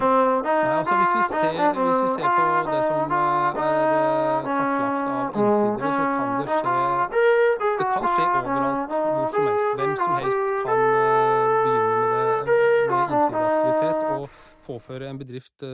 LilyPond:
\new Staff \with { instrumentName = "trombone" } { \time 4/4 \tempo 4 = 135 c'4 dis'4 f'4 dis'8 d'8 | c'4 f'4 dis'4 f'4 | dis'2 cis'2 | gis4 cis'4. dis'8 f'4 |
ais'4 gis'8 fis'8 f'4 cis'4 | dis'4 gis'4 g'8 f'8 g'4 | a'1 | ais'4 f'8 d'8 dis'2 | }